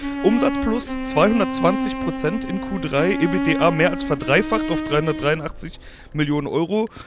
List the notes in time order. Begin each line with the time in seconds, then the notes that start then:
0.00 C#4
0.86 C4
2.95 C#4
4.19 D#4